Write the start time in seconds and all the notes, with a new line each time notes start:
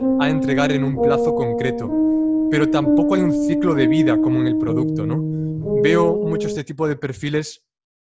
0.00 C4
0.96 A#3
1.87 D#4
2.83 D4
3.73 D#4
4.65 D#3
5.64 G#3